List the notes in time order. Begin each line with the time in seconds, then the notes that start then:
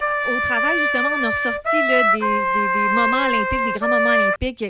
0.00 D5
1.64 E5
2.20 C5
3.80 D5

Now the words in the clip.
au travail, justement, on a ressorti là, des, des- des moments olympiques, des grands moments olympiques.